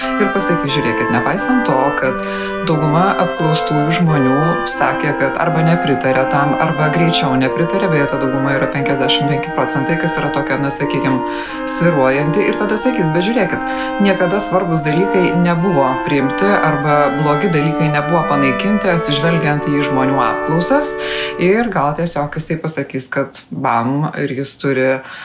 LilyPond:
<<
  \new Staff \with { instrumentName = "flute" } { \time 4/4 \tempo 4 = 89 e''8 d''8 c''4 d''2 | e''4 f''4 g''2 | f''4 g''4 f''4 d''4 | dis''4 f''4 g''4. gis''8 |
ais''4 gis''2 g''4~ | g''4 f''2 a''4 | g''2 fis''4 e''4~ | e''4 d''2. | }
  \new Staff \with { instrumentName = "oboe" } { \time 4/4 g'4 a'4 g'8 a'8 b'4 | c''2 d''4 c''8 ais'8 | gis'4 c''2 ais'4~ | ais'8 a'8 ais'2.~ |
ais'4 c''4 ais'2 | c''2 ais'4 c''4 | d''4 e''4~ e''16 d'16 d''4. | cis''4 a'2. | }
  \new Staff \with { instrumentName = "clarinet" } { \time 4/4 c'8 d'8 e'4 d'4 g'4~ | g'4 a'4 g'8 f'8 e'4 | c'4 dis'4 c'4 f'4 | dis'4 d'4 dis'2 |
f'4 dis'4 f'4 dis'4~ | dis'2 d'4 f'8 e'8 | d'4 a'2 b'4 | a'8 g'8 fis'2. | }
  \new Staff \with { instrumentName = "bassoon" } { \time 4/4 c'8 b8 a4 b4 g4 | c'4 b8 a8 b4 c'4 | f4 c'4 a4 ais4 | c'4 ais4 dis'2 |
d'4 c'4 d'4 dis'4 | c'4 gis4 ais4 f'4 | b4 cis'4 d'4 g4 | a4 d2. | }
>>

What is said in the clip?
ir pasakys, žiūrėkit, nepaisant to, kad dauguma apklaustųjų žmonių sakė, kad arba nepritarė tam, arba greičiau nepritarė, beje, ta dauguma yra 55 procentai, kas yra tokia, na, sakykime, sviruojanti ir tada sakys, bet žiūrėkit, niekada svarbus dalykai nebuvo priimti arba blogi dalykai nebuvo panaikinti panaikinti atsižvelgiant į žmonių apklausas ir gal tiesiog jisai pasakys, kad bam ir jis turi